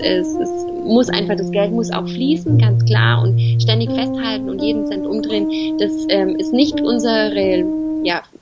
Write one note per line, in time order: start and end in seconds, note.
0.00 0.33 D#4
0.33 1.04 F4
1.06 2.47 F3
2.47 3.86 A#2
3.86 4.56 C4
4.58 5.27 D4
5.27 6.68 D#4
6.71 7.41 D4
7.41 8.10 D#4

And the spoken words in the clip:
es, es muss einfach, das Geld muss auch fließen, ganz klar, und ständig festhalten und jeden Cent umdrehen. Das ähm, ist nicht unsere ja,